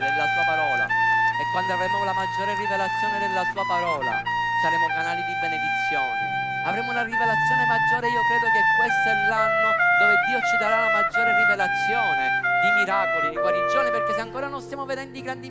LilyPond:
\new Staff \with { instrumentName = "trumpet" } { \time 4/4 \tempo 4 = 135 g''2 a''4 ais''4~ | ais''2 a''2 | b''8. c'''16 ais''16 g''16 ais''4. g''4~ | g''1 |
a''2 ais''4 a''4 | g''4 e''4 f''4 g''8 f''8 | e''4 f''4 g''2 | f''4 e''4 d''2 | }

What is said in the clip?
della sua parola. E quando avremo la maggiore rivelazione della sua parola, saremo canali di benedizione. Avremo una rivelazione maggiore, io credo che questo è l'anno dove Dio ci darà la maggiore rivelazione di miracoli, di guarigione, perché se ancora non stiamo vedendo i grandi